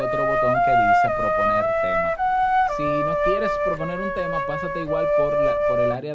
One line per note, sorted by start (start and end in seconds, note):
0.00 0.54 D#5
0.54 1.07 F5
1.07 1.61 D#5
1.61 2.15 E5
2.16 2.68 F#5
2.68 3.76 D5
3.78 4.86 C#5
4.86 5.94 D5